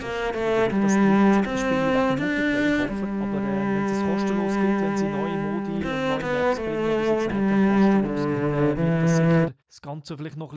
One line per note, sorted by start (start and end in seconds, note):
0.00 0.33 A#3
0.33 0.70 A3
0.70 1.43 G3
1.45 2.18 C4
2.18 2.88 D4
2.88 5.81 G3
5.83 6.20 C4
6.21 6.57 B3
6.57 7.30 A3
7.30 8.03 G3
8.03 8.76 D3
8.76 9.48 E3